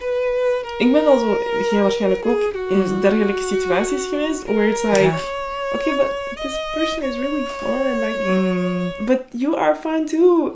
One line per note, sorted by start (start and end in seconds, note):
0.00 0.63 B4
0.63 2.23 A#4
2.23 2.54 G#4
2.54 4.45 F#4
4.46 5.10 A#4
5.11 6.36 C#5
6.36 7.00 D#5
7.02 9.09 C#5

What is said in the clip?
Ik ben al zo, jij waarschijnlijk ook, in Mhm. dergelijke situaties geweest, where it's like, Ja. okay, but this person is really fun, like, Mm, but you are fun too.